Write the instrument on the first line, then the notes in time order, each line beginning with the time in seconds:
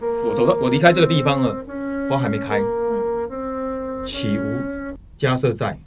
bassoon
0.00 A#3
0.82 C4
1.67 C#4
2.49 A#3
3.28 C4
4.11 C#4